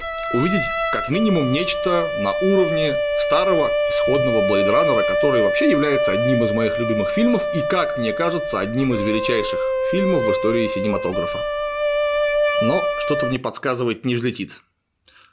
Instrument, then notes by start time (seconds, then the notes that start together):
violin
0.00 E5
1.12 D5
8.90 C5
11.12 D5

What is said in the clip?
увидеть как минимум нечто на уровне старого исходного Блейдраннера, который вообще является одним из моих любимых фильмов и, как мне кажется, одним из величайших фильмов в истории синематографа. Но что-то мне подсказывает, не взлетит.